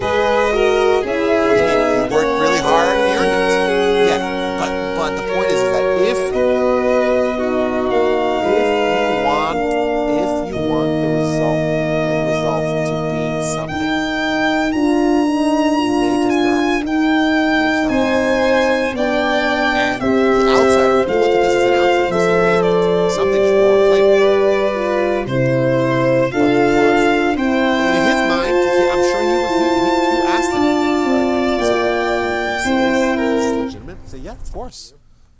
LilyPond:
<<
  \new Staff \with { instrumentName = "violin" } { \time 4/4 \tempo 4 = 57 dis''4 e''4 fis''2~ | fis''4 cis''4 dis''4. f''8~ | f''2 dis''2~ | dis''4 g''4 ais''4. gis''8 |
g''4 gis''4 g''4 e''4 | f''4 e''8 d''2~ d''8 | c''4 f''4 g''4 a''4~ | a''2 g''2 | }
  \new Staff \with { instrumentName = "violin" } { \time 4/4 b'8 ais'8 gis'4 cis''8 b'8 ais'8 gis'8 | ais'2 b'4 fis'4 | b'4 ais'2.~ | ais'1~ |
ais'4 c''4 d''4 c''4~ | c''2. b'4 | c''4 a'4 c''2~ | c''4 d''2 c''8 ais'8 | }
  \new Staff \with { instrumentName = "horn" } { \time 4/4 gis'8 fis'8 e'8 dis'8 cis'2~ | cis'4 fis'2 dis'4~ | dis'4 d'4 ais2~ | ais4 dis'4 f'8 dis'8 f'4 |
dis'2 d'4 g'4 | f'4 a'4 g'4. f'8 | e'4 f'4 e'4 f'4~ | f'2. e'4 | }
  \new Staff \with { instrumentName = "tuba" } { \time 4/4 gis4 cis'8 b8 ais8 gis8 fis4~ | fis2 b4. ais8 | gis4 ais4 dis2~ | dis4 dis'4 d'2 |
dis'4 c'4 b4 c'4 | a4 f4 g2 | c4 d'4 c'4 f'4 | e'4 d'8 c'8 ais4 c'4 | }
>>